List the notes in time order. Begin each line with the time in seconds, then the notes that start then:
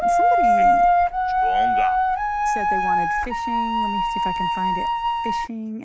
0.00 F5
1.11 F#5
2.16 G#5
3.29 A#5